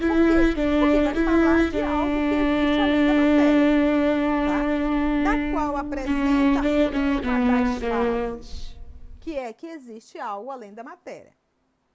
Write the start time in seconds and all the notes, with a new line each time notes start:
0.00 E4
0.56 D4
1.14 E4
1.72 D4
6.05 C#4
6.62 D4
6.93 C#4
7.23 B3
7.81 A#3